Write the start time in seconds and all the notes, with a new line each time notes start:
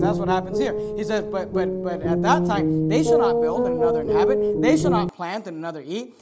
0.00 F3
0.25 F#3
0.50 G#3
1.52 F#3
2.03 F3
2.52 D#3
3.05 A#3
3.54 B3
3.78 A#3
4.07 G#3
4.54 D#3
4.82 F3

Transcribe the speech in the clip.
That's what happens here. He says, but, but, but at that time, they shall not build and another inhabit. They shall not plant and another eat.